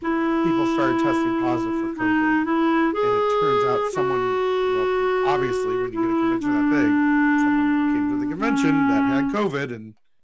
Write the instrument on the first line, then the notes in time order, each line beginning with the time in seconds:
clarinet
0.01 E4
1.96 D#4
2.45 E4
2.92 G#4
3.92 F#4
5.92 E4
6.39 D4
8.37 C#4